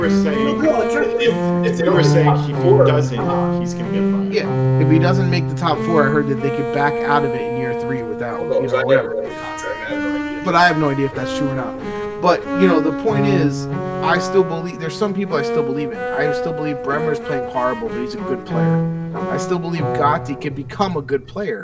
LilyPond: \new Staff \with { instrumentName = "double bass" } { \time 4/4 \tempo 4 = 94 g8 a8 ais4 f4 d4 | c4 f4 g4 c4~ | c4 a4 ais2~ | ais2~ ais8 dis'4 d'8~ |
d'8 dis'4 c'4 gis4 cis'8~ | cis'8 cis4 fis2~ fis8 | ais4 b4. ais8 b8 dis'8 | gis8 fis8 e4 fis4 b,4 | }